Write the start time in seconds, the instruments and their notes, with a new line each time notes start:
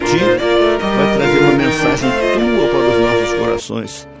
0.00 cello A#2, viola D4, violin F4 A#4
0.18 viola D#4, violin C5
0.37 cello A#3, viola F4, violin A#4 D5
0.58 cello A3
0.79 cello G3, viola G4, violin D#5
1.19 cello D3, viola F4, violin F5
1.57 cello D#3, viola D#4, violin G5
1.78 viola D4
1.99 cello A3, viola C4, violin C5 F5
2.20 viola F4, violin D#5
2.38 cello A#3, violin A#4 D5